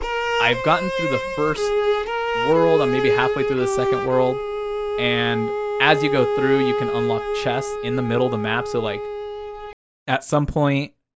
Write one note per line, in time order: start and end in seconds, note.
0.02 0.52 A#4
0.52 1.55 C5
1.55 2.06 G#4
2.06 2.54 A#4
2.54 3.57 G#4
3.58 4.09 G4
4.10 9.73 G#4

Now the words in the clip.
I've gotten through the first world. I'm maybe halfway through the second world. And as you go through, you can unlock chests in the middle of the map. So like at some point